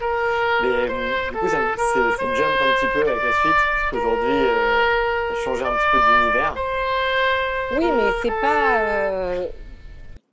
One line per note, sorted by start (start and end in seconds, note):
0.00 0.87 A#4
0.88 1.31 C5
1.34 1.77 A4
1.77 2.17 A#4
2.17 3.04 C5
3.06 3.93 D5
3.93 5.63 A#4
5.63 6.50 D5
6.55 7.81 C5
7.81 8.25 A#4
8.27 9.14 A4